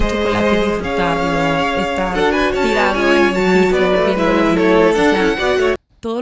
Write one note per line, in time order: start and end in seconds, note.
0.00 0.79 G#3
0.00 2.11 G#4
0.00 0.81 C5
0.00 0.81 D#5
0.79 2.11 C#4
0.79 2.14 C#5
0.79 2.13 F5
2.11 2.54 D4
2.11 2.92 F#4
2.11 2.32 A4
2.11 2.31 F#5
2.31 2.51 B4
2.31 2.51 G#5
2.51 2.72 C#4
2.51 3.73 C#5
2.51 2.93 A5
2.72 2.92 B3
2.93 3.35 C#4
2.93 3.33 F4
2.93 3.34 G#5
3.33 3.70 F#3
3.33 4.14 F#4
3.33 3.72 A5
3.70 3.91 B3
3.70 4.55 B4
3.70 4.13 D5
3.95 4.15 A3
4.15 4.56 G#3
4.15 4.95 E4
4.15 4.56 E5
4.55 4.96 A3
4.55 5.36 A4
4.55 4.93 C#5
4.93 5.16 D4
4.93 5.74 F#5
5.16 5.37 C#4
5.16 5.37 E4
5.37 5.57 B3
5.37 5.76 F#4
5.37 5.58 D5
5.57 5.76 A3
5.57 5.76 C#5